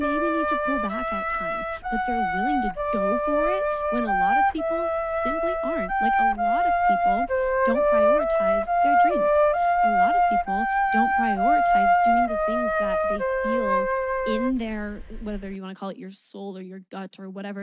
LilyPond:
\new Staff \with { instrumentName = "flute" } { \time 4/4 \tempo 4 = 132 d''2 e''2 | fis''2 d''2~ | d''4 g''4 e''2~ | e''4 g''4 f''2 |
c''4 d''4 e''4 f''4 | d''4 f''2 g''4~ | g''4 f''2 dis''4~ | dis''4 c''2. | }